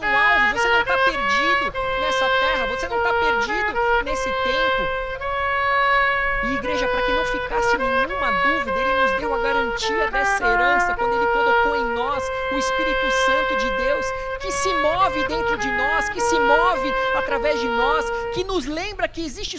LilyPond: \new Staff \with { instrumentName = "oboe" } { \time 4/4 \tempo 4 = 104 gis'4 ais'8 c''8 cis''4 c''4~ | c''4 ais'4 gis'8 ais'8 c''4~ | c''4 cis''2~ cis''8 b'8~ | b'4 ais'8 c''8 cis''4 c''4 |
ais'4 a'8 g'8 f'4 ais'4~ | ais'4 c''2.~ | c''4 cis''4 c''8 ais'8 gis'4 | ais'4 c''4 ais'2 | }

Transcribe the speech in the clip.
um alvo, você não está perdido nessa terra, você não está perdido nesse tempo. E igreja, para que não ficasse nenhuma dúvida, Ele nos deu a garantia dessa herança quando Ele colocou em nós o Espírito Santo de Deus, que se move dentro de nós, que se move através de nós, que nos lembra que existe